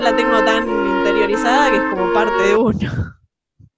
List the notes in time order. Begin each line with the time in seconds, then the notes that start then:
0.00 C4 D#4 A4 C5
0.64 C#4 F4 A#4
1.29 C4 D#4 A4 C5
1.94 A#3 F4 A#4 C#5
2.29 F#4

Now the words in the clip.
la tengo tan interiorizada que es como parte de uno.